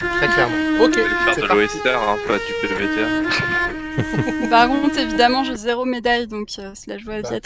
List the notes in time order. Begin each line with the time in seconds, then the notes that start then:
0.01 F4
0.46 D#4
0.91 F4
1.36 G#4
2.31 A#4
2.79 D#4
3.23 F4
3.70 D#4